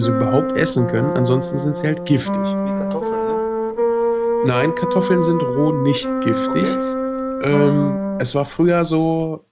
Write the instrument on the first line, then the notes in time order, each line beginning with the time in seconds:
bassoon
0.00 C4
0.74 F3
2.24 G3
2.99 A3
3.75 A#3
4.50 B3
6.00 C4
7.49 G3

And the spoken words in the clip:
sie überhaupt essen können. Ansonsten sind sie halt giftig. Wie Kartoffeln, ne? Nein, Kartoffeln sind roh nicht giftig. Okay. Ähm, es war früher so,